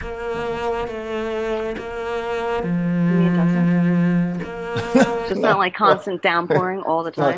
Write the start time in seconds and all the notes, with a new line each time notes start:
0.01 A#3
0.87 A3
1.77 A#3
2.63 F3
4.43 A#3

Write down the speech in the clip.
no, that's not. You mean it doesn't? It's just not like constant downpouring all the time.